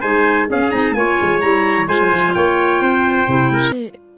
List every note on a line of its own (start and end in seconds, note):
0.00 0.49 G#3
0.00 0.48 D#4
0.00 0.47 C5
0.00 0.47 G#5
0.48 0.70 C#4
0.48 0.72 C#4
0.48 0.97 G#4
0.48 0.70 F5
0.70 0.94 C4
0.70 0.94 D#4
0.70 0.93 A#5
0.93 1.17 A#3
0.93 1.41 F4
0.93 1.88 C#5
0.93 1.40 G#5
1.21 1.42 G#3
1.40 1.86 G3
1.40 1.88 E4
1.40 1.87 A#5
1.86 2.10 G#3
1.86 3.27 F4
1.86 2.34 C5
1.86 2.34 G#5
2.12 2.35 F3
2.34 2.80 A#3
2.34 2.81 C#5
2.34 3.72 G5
2.80 3.27 C4
2.80 3.51 C5
3.27 3.72 C3
3.27 3.72 E4
3.53 3.72 A#4